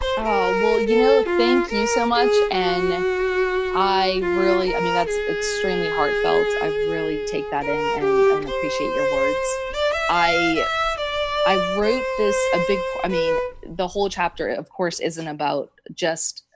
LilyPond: \new Staff \with { instrumentName = "violin" } { \time 4/4 \tempo 4 = 142 c''8 ais'4. a'4 f'4 | ais'4 gis'4 fis'2~ | fis'2 f'4 ais'4 | gis'1~ |
gis'2 ais'4 g'4 | c''2. d''8 e''8 | f''4 e''4 d''2 | c''2. b'4 | }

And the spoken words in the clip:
Oh, well, you know, thank you so much. And I really, I mean, that's extremely heartfelt. I really take that in and, and appreciate your words. I, I wrote this a big, I mean, the whole chapter, of course, isn't about just